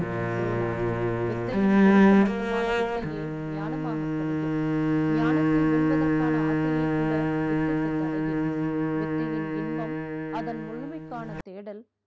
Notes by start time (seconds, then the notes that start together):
0.00 A#2
1.52 G3
2.26 A#3
3.03 D#3